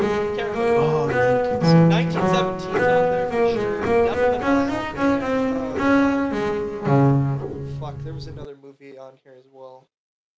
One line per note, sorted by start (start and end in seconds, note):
0.00 0.54 G#3
0.54 1.09 A#3
1.11 1.62 B3
1.62 2.17 E3
2.19 2.74 F#3
2.77 3.30 B3
3.30 3.55 A#3
3.55 3.82 G#3
3.85 4.12 A#3
4.13 4.40 B3
4.41 4.68 C#4
4.68 4.95 D#4
4.95 5.20 C#4
5.20 5.75 C4
5.77 6.31 C#4
6.31 6.86 G#3
6.86 7.41 C#3